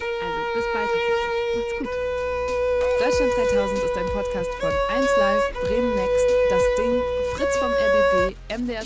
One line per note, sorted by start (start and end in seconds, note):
0.00 1.83 A#4
1.84 4.59 B4
4.59 5.51 C#5
5.54 7.38 B4
7.38 8.29 C#5